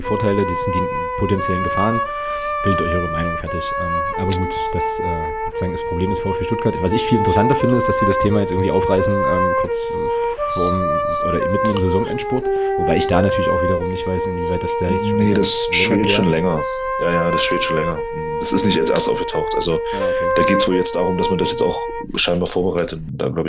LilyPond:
\new Staff \with { instrumentName = "flute" } { \time 4/4 \tempo 4 = 87 b'2 cis''4 d''4~ | d''4 cis''4 a'2 | ais'2 a'4 c''4 | ais'4 c''4 ais'4 d''4~ |
d''8 c''8 ais'8 gis'8 g'4 c''4 | ais'1 | c''2 ais'2 | a'8 ais'8 c''4 ais'2 | }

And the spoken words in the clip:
Vorteile, das sind die potenziellen Gefahren bildet euch eure Meinung fertig. Ähm, aber gut, das äh, sozusagen das Problem des VfB Stuttgart. Was ich viel interessanter finde, ist, dass sie das Thema jetzt irgendwie aufreißen, ähm, kurz vorm oder mitten im Saisonendsport. Wobei ich da natürlich auch wiederum nicht weiß, inwieweit das da jetzt schon Nee, das schwelt schon länger. Ja, ja, das schwelt schon länger. Das ist nicht jetzt erst aufgetaucht. Also ah, okay. da geht es wohl jetzt darum, dass man das jetzt auch scheinbar vorbereitet, da glaube